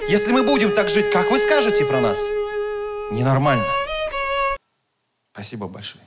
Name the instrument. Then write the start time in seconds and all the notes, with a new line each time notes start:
violin
0.00 G#4
3.43 C#5
3.87 D#5
4.11 C#5